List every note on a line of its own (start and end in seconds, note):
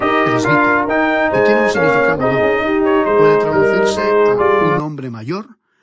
0.00 0.44 D#4
0.00 0.43 G4
0.00 1.30 A#4
0.00 0.43 D#5
0.43 0.87 D4
0.43 0.88 F4
0.43 0.87 F5
0.87 1.31 D#4
0.87 1.75 D#4
0.87 1.32 G5
1.30 1.75 G#3
1.30 1.73 C5
1.30 1.74 G#5
1.73 2.17 A#3
1.73 2.19 C#4
1.73 2.16 C#5
1.73 2.17 F5
2.17 2.39 C4
2.17 4.37 D#4
2.17 2.64 G#4
2.17 2.84 D#5
2.41 2.60 C#4
2.60 3.04 D#4
2.60 3.07 G4
2.84 3.05 C#5
3.05 3.49 G#3
3.05 3.50 G#4
3.05 3.48 C5
3.51 3.95 G3
3.51 3.93 A#4
3.51 3.95 A#4
3.93 4.39 G#3
3.93 4.80 G#4
3.93 4.38 C5
4.37 4.60 G3
4.37 4.80 F4
4.37 4.80 D5
4.60 4.80 F3